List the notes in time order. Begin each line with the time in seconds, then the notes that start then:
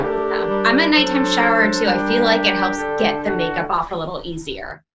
0.00 A3 D4 G4 A#4
0.47 G3
0.93 F#3 D4 A4 C5
1.84 G3 G4 A#4
2.77 D3 A4
3.25 F#4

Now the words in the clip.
Yeah. I'm a nighttime shower too. I feel like it helps get the makeup off a little easier.